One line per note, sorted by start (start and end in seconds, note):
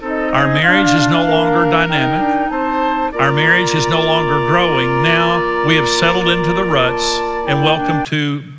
0.00 0.62 C4
0.00 0.63 D#4
0.00 0.31 A4
0.07 0.62 D#5
0.34 0.61 G#4
0.61 1.25 D4
0.61 1.89 D4
0.61 1.23 F4
0.61 1.86 F5
1.25 1.86 A#3
1.25 2.51 A#4
1.86 2.17 D#4
1.86 3.13 D#4
1.86 2.49 G5
2.18 2.48 D4
2.49 3.11 C4
2.49 3.11 C5
2.49 3.11 A5
3.11 8.05 A#3
3.11 7.44 F4
3.11 8.05 D5
3.11 6.84 A#5
6.84 7.46 A5
7.44 7.75 E4
7.44 8.05 G5
7.75 8.05 D4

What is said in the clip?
Our marriage is no longer dynamic. Our marriage is no longer growing. Now we have settled into the ruts and welcome to